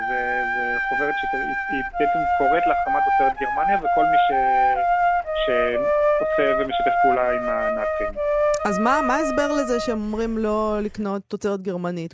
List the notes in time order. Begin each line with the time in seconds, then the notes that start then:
0.00 G5
1.92 F5
2.85 G5
3.36 G#5
3.56 G5
3.83 F5
4.31 G5
4.75 F5
5.24 D#5
5.72 D5
6.19 D#5
6.69 F5
7.16 D#5
8.15 D5
8.58 D#5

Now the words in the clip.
זה, זה חוברת שהיא היא בעצם קוראת להחרמת תוצרת גרמניה וכל מי ש, שעושה ומשתף פעולה עם הנאצים. אז מה, מה ההסבר לזה שהם אומרים לא לקנות תוצרת גרמנית?